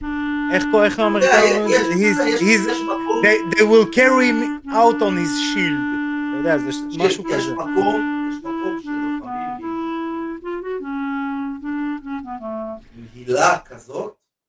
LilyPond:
\new Staff \with { instrumentName = "clarinet" } { \time 4/4 \tempo 4 = 150 d'2~ d'8 e'8 fis'4 | e'4 d'4 e'2~ | e'2 d'4. cis'8 | d'1~ |
d'2 e'4 d'4~ | d'4 e'4 d'4 b4 | e'2 f'8 fis'8 cis'4~ | cis'4 d'4 cis'8 b8 a4 | }